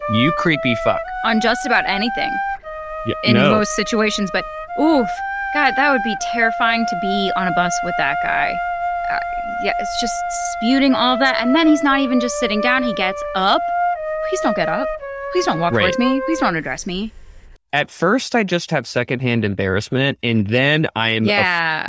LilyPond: \new Staff \with { instrumentName = "flute" } { \time 4/4 \tempo 4 = 116 d''4 e''4 fis''2 | g''4 dis''2.~ | dis''4 f''4 g''2 | f''1~ |
f''1~ | f''4 e''2 d''4~ | d''2 f''4 dis''4~ | dis''4 cis''4. c''4. | }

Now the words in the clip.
You creepy fuck. On just about anything Yeah, in no. most situations, but oof, God, that would be terrifying to be on a bus with that guy. Uh, yeah, it's just spewing all of that, and then he's not even just sitting down. He gets up. Please don't get up. Please don't walk Right. towards me. Please don't address me. At first, I just have secondhand embarrassment, and then I am yeah.